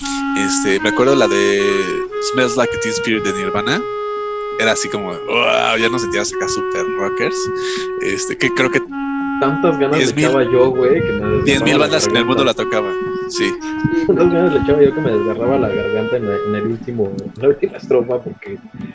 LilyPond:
\new Staff \with { instrumentName = "clarinet" } { \time 4/4 \tempo 4 = 115 cis'4. dis'8 f'4 fis'4 | gis'4 ais'4 gis'2~ | gis'2. f'4 | fis'1 |
f'4 cis'2~ cis'8 dis'8 | f'8 gis'8 ais'8 fis'8 dis'8 gis'16 fis'16 f'4 | fis'4. f'8 dis'4 cis'4~ | cis'8 dis'8 f'8 cis'8 ais'4 gis'4 | }